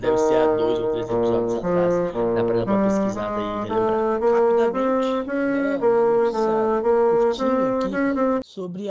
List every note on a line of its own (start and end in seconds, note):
0.02 1.07 D#3
1.07 1.59 A#2
1.62 2.12 F3
2.12 2.65 A#2
2.65 3.14 G3
3.14 3.67 G#3
3.68 4.20 A3
4.20 4.72 A#3
4.72 5.24 C4
5.26 5.79 C#4
5.80 6.32 A#3
6.32 6.82 A3
6.82 7.34 A#3
7.38 7.90 C4
7.91 8.14 C#4
8.14 8.41 C4